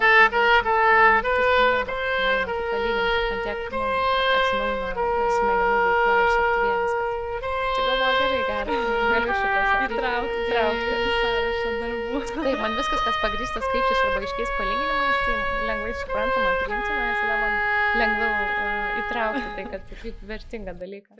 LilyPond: \new Staff \with { instrumentName = "oboe" } { \time 4/4 \tempo 4 = 97 a'8 ais'8 a'4 b'4 c''4 | ais'2 c''2 | ais'1 | c''2 ais'4 g'4 |
ais'1 | dis''2 c''4 cis''4~ | cis''2 c''4 gis'4~ | gis'1 | }